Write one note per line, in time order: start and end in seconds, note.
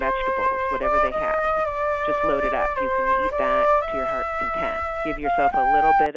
0.00 0.81 C5
0.81 1.09 D5
1.10 1.65 D#5
1.65 2.75 D5
2.75 3.30 C5
3.31 3.81 D5
3.81 5.18 E5
5.23 5.50 F5
5.51 6.06 G5